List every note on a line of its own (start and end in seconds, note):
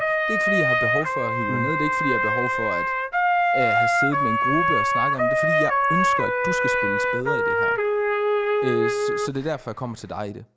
0.00 1.03 D#5
1.04 3.11 C5
3.12 4.11 F5
4.11 5.15 C#5
5.17 5.69 D#5
5.69 6.18 C#5
6.18 7.22 B4
7.25 7.77 A#4
7.77 9.32 G#4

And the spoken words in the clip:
Det er ikke, fordi jeg har behov for at hive mm. dig ned. Det er ikke, fordi jeg har behov for at øh, have siddet med en gruppe og snakke om det. Det er, fordi jeg ønsker, at du skal spilles bedre i det her. Øh, så, så det er derfor, jeg kommer til dig i det.